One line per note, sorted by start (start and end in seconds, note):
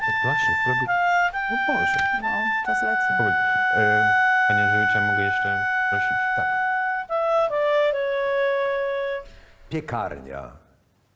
0.00 0.86 A5
0.86 1.31 F5
1.32 2.20 G5
2.21 2.65 A5
2.65 7.06 F#5
7.08 7.49 E5
7.49 7.92 D5
7.92 9.25 C#5